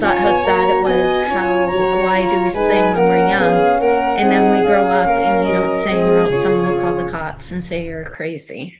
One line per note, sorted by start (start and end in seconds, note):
0.00 0.24 C#4
0.00 0.42 F4
0.00 0.84 C#5
0.00 0.44 G#5
0.24 0.44 B3
0.43 0.85 A#3
0.43 1.27 F#4
0.43 0.85 A#5
0.85 1.27 B3
0.85 1.28 D#5
0.85 1.66 G#5
1.27 1.69 C#4
1.27 1.71 F4
1.27 2.54 C#5
1.66 2.53 F#3
1.66 2.12 F#4
1.66 2.50 A#5
2.12 2.54 F4
2.53 2.94 G#3
2.53 2.95 D#4
2.53 2.94 B4
2.53 2.96 G#5
2.94 3.36 A#3
2.94 4.21 C#4
2.94 3.36 A#4
2.94 3.38 F#5
3.37 3.79 B3
3.37 3.80 G#4
3.37 3.80 F5
3.79 4.21 A#3
3.79 4.21 A#4
3.79 4.64 F#5
4.21 4.63 C4
4.21 4.63 D#4
4.21 5.04 G#4
4.63 5.87 C#4
4.63 5.06 C#4
4.63 5.43 F5
5.06 5.47 A#3
5.06 5.89 A#4
5.43 5.88 F#3
5.43 6.27 D#5
5.87 6.29 G#3
5.87 6.29 C4
5.87 7.15 G#4
6.29 7.13 C#3
6.29 7.15 F4
6.29 7.14 C#5